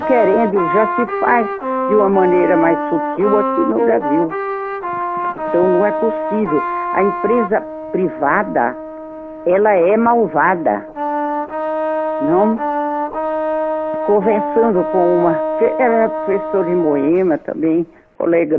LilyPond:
\new Staff \with { instrumentName = "trombone" } { \time 4/4 \tempo 4 = 112 dis'4 f'4 g'4 c'4 | d'2 c'4 ais8 d'8 | g'4 f'4 dis'2 | f'2 dis'2~ |
dis'1~ | dis'8 d'4 dis'2 d'8~ | d'8 dis'2 d'4 dis'8~ | dis'1 | }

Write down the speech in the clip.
querendo, já se faz de uma maneira mais sutil aqui no Brasil. Então não é possível. A empresa privada, ela é malvada. Não? Conversando com uma. Ela era professora de Moema também, colega